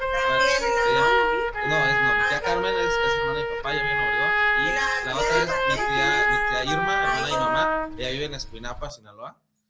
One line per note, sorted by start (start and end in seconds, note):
0.00 0.61 C5
0.61 1.52 A#4
1.54 2.42 G#4
2.42 3.63 A#4
3.64 5.15 G#4
5.15 5.46 A#4
5.46 5.77 C5
5.77 6.65 G#4
6.65 7.26 G4
7.29 7.90 D#4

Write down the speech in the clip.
También, la, no, la misma. No, es, no, mi tía ah, Carmen es, es, hermana de mi papá, ella vive en Obregón, y, la, otra es mi tía, mi tía Irma, ah, hermana de mi mamá, ella vive en Escuinapa, Sinaloa,